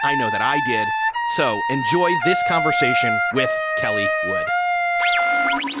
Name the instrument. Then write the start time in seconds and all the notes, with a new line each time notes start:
trumpet
0.00 A5
1.13 A#5
2.21 F5
3.35 D#5
4.46 F5